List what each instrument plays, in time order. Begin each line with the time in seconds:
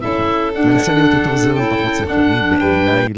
0.00 tuba C#4, clarinet E4, violin A4, oboe E5
0.52 clarinet D4, tuba D4, oboe F#5
1.54 tuba C#4, clarinet E4, oboe G5
2.04 clarinet D4, tuba D4, oboe F#5
2.59 tuba G3, violin B4, oboe G5